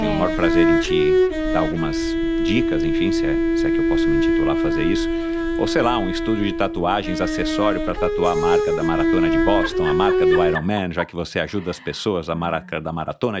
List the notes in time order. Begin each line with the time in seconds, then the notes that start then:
0.00 D#4
0.40 E4
0.87 F#4
1.30 D#4
1.75 E4
7.03 D#4
7.95 G#4
8.80 E4
9.70 F#4